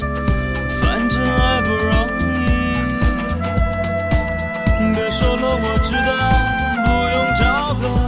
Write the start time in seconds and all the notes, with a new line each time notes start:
0.00 D5
3.39 E5
5.92 G5
6.76 F5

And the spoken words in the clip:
反正爱不容易，别说了，我知道，不用找个